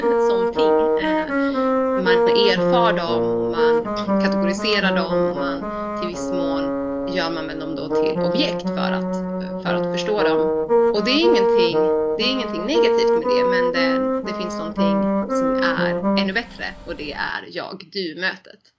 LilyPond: \new Staff \with { instrumentName = "bassoon" } { \time 4/4 \tempo 4 = 118 ais4 dis4 dis'8 cis'8 c'4 | ais4 f4 ais,4 ais8 gis8 | g4 gis8 fis8 f8 cis8 gis4 | cis2.~ cis8 dis8 |
f4 fis2 f4 | dis4 ais8 gis8 ais4 dis4 | gis4 ais4 b4 c'4 | gis4 g4 c'4 f8 g8 | }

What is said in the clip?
som ting. Eh, man erfar dem och man kategoriserar dem och man till viss mån gör man med dem då till objekt för att, för att förstå dem och det är ingenting, det är ingenting negativt med det, men det, det finns någonting som är ännu bättre och det är jag-du-mötet.